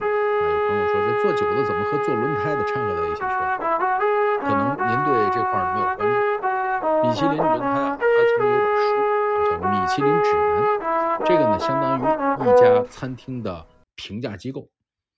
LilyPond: \new Staff \with { instrumentName = "trombone" } { \time 4/4 \tempo 4 = 150 gis'1~ | gis'1 | fis'4 e'8 fis'8 gis'4 cis'4 | fis'2. gis'4 |
fis'4 dis'4 cis'8 dis'8 cis'4 | ais'4 gis'2. | fis'4 gis'2 e'4 | dis'4 e'4 dis'8 cis'8 b4 | }